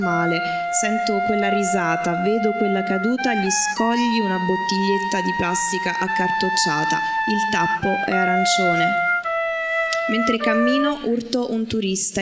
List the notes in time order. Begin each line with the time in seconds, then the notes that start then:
0.00 F5
3.17 G5
3.45 G#5
3.76 A#5
6.07 A5
7.81 G5
8.10 F5
9.24 E5
10.40 D5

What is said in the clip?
male, sento quella risata, vedo quella caduta, gli scogli, una bottiglietta di plastica accartocciata, il tappo è arancione. Mentre cammino urto un turista